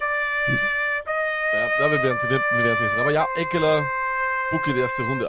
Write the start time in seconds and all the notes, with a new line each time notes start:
0.00 D5
1.06 D#5
2.09 D5
3.19 C5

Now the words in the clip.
Ja, ja wir werden wir, wir werden es sehen. Aber ja, Eckler, Bucke die erste Runde.